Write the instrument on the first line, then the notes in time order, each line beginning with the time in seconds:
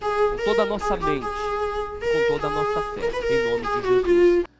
viola
0.01 G#4
0.37 A#4
0.80 G#4
1.00 G4
1.21 G#4
2.01 A#4
2.38 G#4
3.01 A#4
3.12 B4
3.21 A#4
3.63 G#4
3.83 F#4
4.04 F4